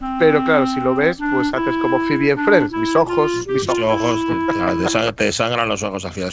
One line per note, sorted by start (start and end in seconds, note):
0.00 1.16 C4
1.17 1.53 D4
1.53 2.30 E4
2.33 2.69 D4
2.69 3.05 E4
3.05 3.44 F4
3.45 3.64 G4
3.65 3.84 F4
3.86 5.01 E4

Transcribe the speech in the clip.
Pero claro, si lo ves, pues haces como Phoebe en Friends, mis ojos, mis, Mis ojos. ojos, te, te sang- te sangran los ojos al final.